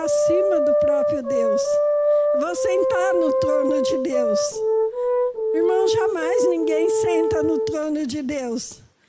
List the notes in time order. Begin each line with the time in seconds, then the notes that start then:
0.00 D5
1.23 C#5
1.64 D5
2.46 C5
4.10 D5
4.52 A4
4.92 B4
5.34 A4
6.18 B4
6.57 A4